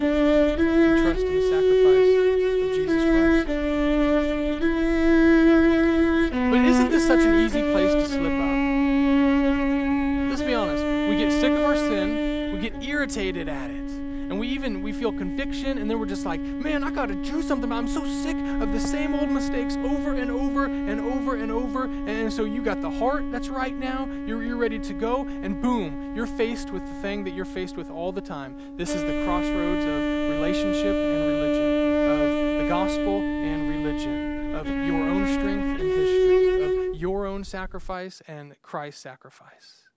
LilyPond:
\new Staff \with { instrumentName = "viola" } { \time 4/4 \tempo 4 = 52 d'8 e'8 fis'4. e'8 d'4 | e'4. b8 e'8 d'8 cis'4~ | cis'4 d'2 cis'4~ | cis'1~ |
cis'1~ | cis'1~ | cis'4 d'2.~ | d'2 cis'4 fis'4 | }